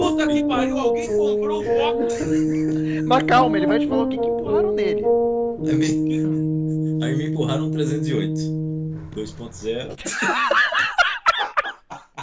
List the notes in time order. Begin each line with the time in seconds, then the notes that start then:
0.00 D#4
0.24 D4
0.54 C4
0.82 A#3
1.07 G#3
1.65 A#3
2.22 D#3
3.36 D#4
3.59 D4
3.89 C4
4.16 A#3
4.46 G#3
5.02 A#3
5.58 D#3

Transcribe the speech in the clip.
Puta que pariu, alguém comprou o Focus. Mas calma, ele vai te falar o que, que empurraram nele. Aí me, aí me empurraram um 308. 2.0.